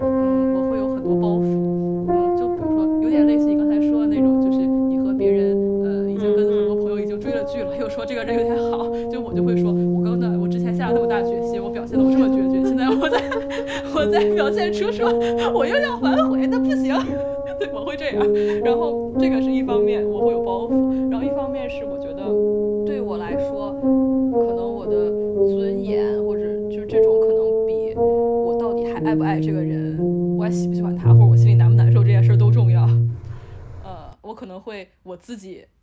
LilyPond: \new Staff \with { instrumentName = "tuba" } { \time 4/4 \tempo 4 = 58 c'4 f4 f'8 dis'8 d'4 | c'4 g4 gis4 cis'4 | ais4 f4. ais4 c'8~ | c'8 cis'4 gis4 ais4 c'8~ |
c'8 cis'4 gis8 ais8 c'8 gis8 ais8 | c'8 cis'4 gis4 cis'8 c'8 ais8 | gis8 g8 gis4 a4 ais4 | dis4 f4 ais,2 | }